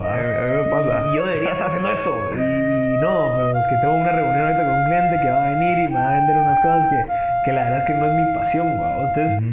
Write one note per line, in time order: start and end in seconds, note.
0.00 1.18 D#5
1.18 2.35 C#5
2.36 3.53 D#5
3.53 5.88 F5
5.89 7.06 G5
7.07 9.39 F5